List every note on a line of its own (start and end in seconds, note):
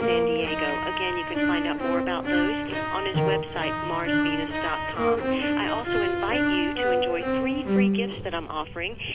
0.00 0.45 A#3
0.46 1.34 D#4
1.34 1.78 D4
1.78 2.24 C4
2.24 2.69 D4
2.71 3.14 D#4
3.14 3.59 D#3
3.59 4.04 D#4
4.05 4.50 D4
4.50 4.95 D#4
4.96 5.19 A#3
5.19 5.41 C4
5.41 5.63 D4
5.64 5.84 D#4
5.84 6.29 F4
6.31 6.75 D4
6.75 7.20 B3
7.20 7.65 C4
7.65 8.10 G3